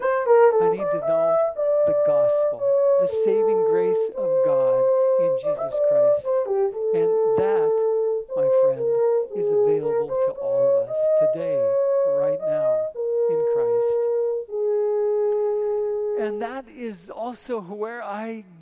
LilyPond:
\new Staff \with { instrumentName = "horn" } { \time 4/4 \tempo 4 = 116 c''8 ais'8 a'8 d''8 e''4 d''4~ | d''4 cis''4 a'2 | c''2~ c''8 d''16 e''16 d''4 | c''8 g'8 a'2. |
c''4 ais'4 gis'4 ais'8 c''8 | cis''4 dis''4 cis''2 | dis''4 ais'2. | gis'1 | }